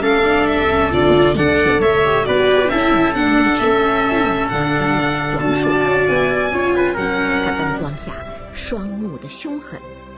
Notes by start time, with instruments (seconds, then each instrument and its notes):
0.00 tuba A3, viola C#4, trumpet A4, violin F5
0.23 viola D4
0.46 violin E5
0.70 viola C#4
0.91 tuba D3, viola F4, violin D5
1.35 tuba D4, viola A4, trumpet D5, violin F#5
1.79 tuba A3, trumpet C#5, violin E5
2.04 viola G4
2.24 tuba B3, viola F#4, trumpet B4, violin D5
2.69 tuba C#4, viola E4, trumpet A4, violin E5
3.14 viola D4, tuba D4, violin F#5
3.58 tuba A3, viola C#4, violin E5
4.48 tuba D3, viola D4, violin F#5
5.39 tuba D4, viola F#4, violin A5
5.62 trumpet D5
5.83 tuba C#4
6.07 tuba B3, violin G#5
6.51 tuba C#4, viola F4, trumpet C#5
6.75 trumpet B4
6.94 tuba F#3, viola C#4, trumpet A#4, violin F#5